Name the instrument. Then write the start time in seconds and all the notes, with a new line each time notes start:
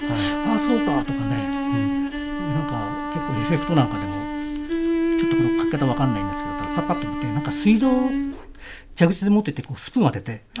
viola
0.00 D4
1.05 C#4
2.11 D4
4.69 E4
5.76 D4
7.80 C#4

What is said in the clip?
はい。ああそうかとかね。うん。なんか結構エフェクトなんかでもちょっとこの書き方わかんないんですけどパッパッと見てなんか水道を蛇口で持ってってこうスプーン当てて、